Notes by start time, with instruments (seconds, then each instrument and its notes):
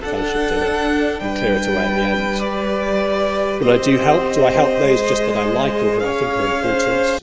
0.00 cello D4, viola D4, violin A4 F#5
1.20 cello G3, violin B4 G5
2.39 viola G4, violin D5
3.62 cello C4, violin C5 D#5
4.82 cello G#3, viola G#4
5.99 cello C#4, violin C#5 F5
6.62 violin C5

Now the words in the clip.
at fellowship dinner and clear it away at the end? When I do help, do I help those just that I like or who I think are important?